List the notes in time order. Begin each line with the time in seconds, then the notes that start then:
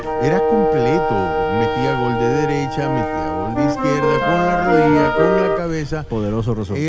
0.00 D#3 D#4 A#4 G5
2.81 D#4
3.54 D4
3.75 C4 C5
4.00 A#3
4.19 G#3 F5
4.64 A#3 D4 A#4
4.92 D#5
5.13 D#3 G4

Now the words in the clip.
Era completo. Metía gol de derecha, metía gol de izquierda, con la rodilla, con la cabeza. Poderoso resorteo.